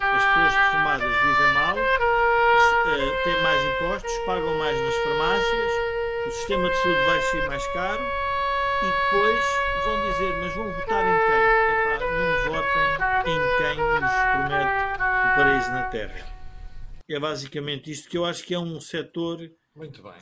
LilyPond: \new Staff \with { instrumentName = "oboe" } { \time 4/4 \tempo 4 = 120 g'2 d''4. c''8 | ais'2 c''2 | ais'1~ | ais'4 c''2 cis''4~ |
cis''1~ | cis''4.~ cis''16 a'2~ a'16 | b'4 cis''4 fis'8 b'4 ais'8 | fis'4 g'4 fis'2 | }